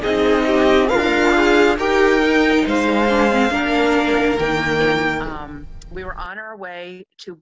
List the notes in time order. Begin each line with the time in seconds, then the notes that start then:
0.00 C4 D#4 G#4 D#5
0.46 G4
0.88 F4 A#4 F5
0.94 D4
1.34 G#4
1.77 D#4 G4 A#4 G5
2.19 D#4
2.66 G#3 C5 F5
3.09 D4
3.31 C4
3.50 A#3 D4 A#4
4.38 D#3 A#3 G5